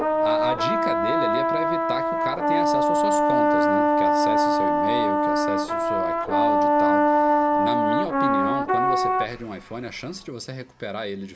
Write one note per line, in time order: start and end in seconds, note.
0.00 0.58 D#4
0.58 2.38 E4
2.38 5.68 D4
5.68 6.28 E4
6.28 8.08 D4
8.08 8.68 C#4
8.68 9.28 F#4